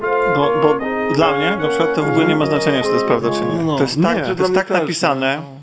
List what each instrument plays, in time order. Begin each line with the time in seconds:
0.00 tuba A3, trombone F4, horn C5, trumpet F5
0.40 tuba A#3, horn A#4, trumpet C#5
0.79 tuba C4, trombone D#4, horn G#4, trumpet D#5
1.20 trombone C#4, tuba C#4, trumpet F5
1.58 tuba A#3, horn A#4, trumpet F#5
1.99 tuba G#3, horn F4, trumpet F5
2.40 tuba F#3, horn A#4, trumpet D#5
2.80 tuba G#3, trombone C4, horn G#4
3.01 horn F#4
3.20 tuba C#3, trombone G#3, horn F4, trumpet C#5